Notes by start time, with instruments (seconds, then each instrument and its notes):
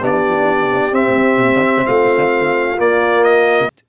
0.00 tuba B3, trombone D4, horn G4, trumpet D5
0.92 tuba C4, trombone C4, trumpet E5
1.86 tuba A3, horn F4, trumpet F5
2.77 trombone A#3, tuba A#3, trumpet D5
3.23 trumpet D#5